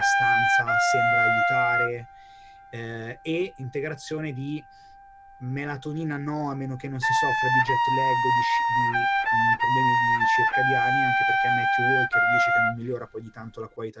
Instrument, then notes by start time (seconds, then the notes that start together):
trumpet
0.00 G5
0.66 F5
1.91 G5
7.01 A5
7.67 A#5
8.92 G5
9.25 A5
9.59 A#5
10.19 A5
10.51 G5
12.11 F5